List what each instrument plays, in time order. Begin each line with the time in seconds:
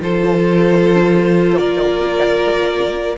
0.00 cello F3, viola F4, violin A4 C5
1.58 cello A#3, violin A#4 D5